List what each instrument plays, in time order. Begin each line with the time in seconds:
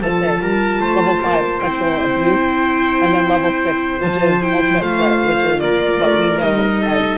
0.00 double bass F3, viola F4, trumpet A4, violin A5
0.40 double bass G3, trumpet A#4
0.79 double bass A3, trumpet C5
1.20 double bass A#3
1.59 double bass C4, viola E4, violin G5
4.00 double bass F3, viola F4, violin A5
4.41 viola E4, violin G5
4.79 double bass A3, viola F4, violin F5
5.59 double bass A#3, trumpet A#4, violin D5
6.01 double bass A3
6.40 double bass G3, viola D#4, violin D#5
6.81 trumpet A4